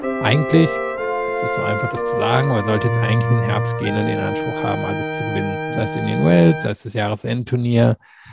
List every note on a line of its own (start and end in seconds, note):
0.00 0.49 C4
0.00 0.96 G4
0.00 1.90 C5
0.00 0.97 E5
0.52 0.97 A#3
0.97 1.92 A3
0.97 3.82 F4
0.97 1.92 F5
1.90 2.86 A#3
1.90 6.66 A#4
1.90 3.82 D5
2.86 3.81 A#2
3.81 6.67 D#3
3.81 6.67 D#4
3.81 6.67 G5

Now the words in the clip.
eigentlich, es ist so einfach das zu sagen, aber er sollte jetzt eigentlich in den Herbst gehen und den Anspruch haben, alles zu gewinnen. Sei es in den Wells, sei es das Jahresendturnier,